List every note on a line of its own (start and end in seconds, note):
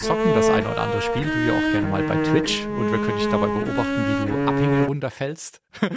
0.02 0.62 A3
0.62 1.23 A#3
1.24 1.83 D#4
1.83 2.44 D#3
2.47 3.66 G#3
3.66 4.27 C#4
4.30 4.89 C#3